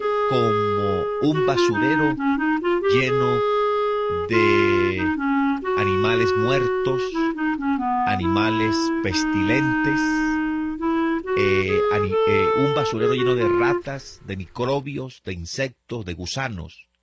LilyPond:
\new Staff \with { instrumentName = "clarinet" } { \time 4/4 \tempo 4 = 139 gis'2. fis'8 f'8 | dis'4 cis'8 dis'8 f'8 g'8 gis'4~ | gis'2 f'4. dis'8 | cis'4 fis'2.~ |
fis'8 e'8 dis'8 cis'8 b4 e'4~ | e'4 dis'2.~ | dis'4 e'4 fis'4 gis'4 | a'2 gis'8 fis'8 f'4 | }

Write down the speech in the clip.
como un basurero lleno de animales muertos, animales pestilentes, eh, eh, un basurero lleno de ratas, de microbios, de insectos, de gusanos.